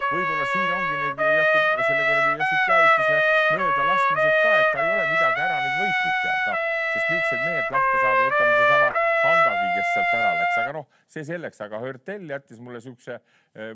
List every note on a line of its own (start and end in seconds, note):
0.00 1.17 C#5
1.17 1.77 D#5
1.77 2.36 E5
2.39 2.68 F#5
2.68 2.98 E5
2.98 3.57 D#5
3.58 4.15 C#5
4.15 4.74 D#5
4.76 5.35 E5
5.35 6.52 F#5
6.52 7.71 E5
7.73 8.30 C5
8.30 8.89 D5
8.94 9.49 E5
9.49 10.68 F5